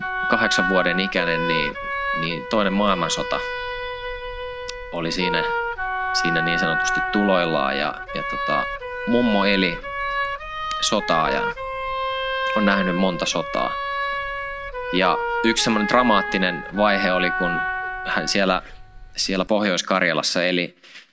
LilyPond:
\new Staff \with { instrumentName = "oboe" } { \time 4/4 \tempo 4 = 104 fis'2 b'4 cis''4 | b'1~ | b'4 ais'4 fis'2~ | fis'2 cis''4~ cis''16 b'8.~ |
b'4 cis''4 dis''4 gis'8 ais'8 | c''2. cis''4~ | cis''4. b'8 ais'4 gis'4~ | gis'4 fis'2. | }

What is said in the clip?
kahdeksan vuoden ikäinen, niin, niin toinen maailmansota oli siinä, siinä niin sanotusti tuloillaan ja, ja tota, mummo eli sotaajan, on nähnyt monta sotaa. Ja yksi semmoinen dramaattinen vaihe oli, kun hän siellä, siellä Pohjois-Karjalassa eli